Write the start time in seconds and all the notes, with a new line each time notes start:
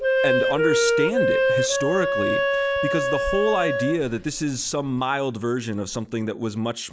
0.00 C5
0.55 A#4
1.11 C5
1.69 C#5